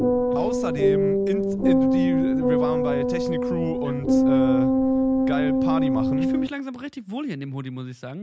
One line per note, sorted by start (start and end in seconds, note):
0.00 0.77 B3
0.77 1.58 G3
1.61 2.40 C4
2.40 4.02 B3
4.06 6.47 C4